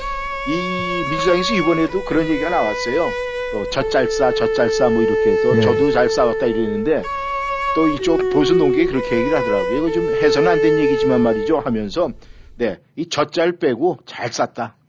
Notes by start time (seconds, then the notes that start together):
0.00 C#5
1.88 B4
3.78 A4
7.03 C#5
7.99 F#4
8.92 B4
9.86 A4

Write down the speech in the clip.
이 민주당에서 이번에도 그런 얘기가 나왔어요. 뭐 젖잘 싸, 젖잘 싸 뭐 이렇게 해서 예. 저도 잘 싸웠다 이랬는데 또 이쪽 보수 농계에 그렇게 얘기를 하더라고요. 이거 좀 해서는 안 된 얘기지만 말이죠 하면서 네, 이 젖잘 빼고 잘 쌌다.